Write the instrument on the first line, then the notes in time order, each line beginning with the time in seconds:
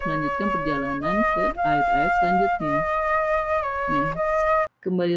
flute
0.00 C#5
1.01 D#5
1.56 F5
2.59 D#5
3.62 C#5
4.15 D#5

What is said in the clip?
melanjutkan perjalanan ke ayat-ayat selanjutnya. Nah, kembali